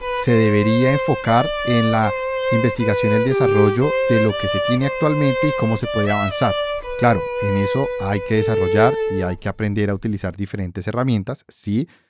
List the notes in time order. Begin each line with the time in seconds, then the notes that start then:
0.00 B4
0.26 C5
1.24 D5
2.01 C5
2.79 B4
3.28 G4
3.81 C5
4.29 D5
4.79 C5
5.83 D5
6.06 E5
6.30 D5
6.83 B4
8.33 A4